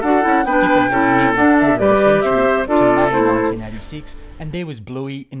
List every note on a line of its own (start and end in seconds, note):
0.00 0.24 D4
0.00 0.21 F#4
0.00 0.44 A4
0.00 0.45 F#5
0.21 0.44 C#4
0.21 0.43 E4
0.44 0.88 B3
0.44 0.91 D4
0.44 0.90 B4
0.44 1.33 G5
0.90 1.34 C#4
0.90 1.35 E4
0.90 1.79 A4
1.35 1.77 D4
1.35 1.80 D4
1.35 1.57 F#5
1.59 1.78 E5
1.77 2.23 G3
1.77 2.66 G4
1.77 2.24 B4
1.77 2.21 D5
2.21 2.67 C4
2.21 2.68 C5
2.21 2.65 E5
2.67 3.10 D4
2.67 3.10 F4
2.67 3.56 A4
2.67 3.11 D5
3.10 3.54 A3
3.10 3.54 E4
3.10 3.56 C5